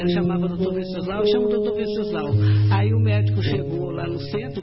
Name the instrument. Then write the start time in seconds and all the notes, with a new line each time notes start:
tuba
0.00 F3
0.57 F#3
1.16 G#3
2.30 G#2
3.46 C#3